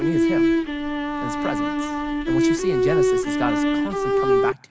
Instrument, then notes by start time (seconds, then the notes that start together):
viola
0.00 E4
0.65 D4
2.26 E4
2.58 F#4
3.24 D4
3.91 G4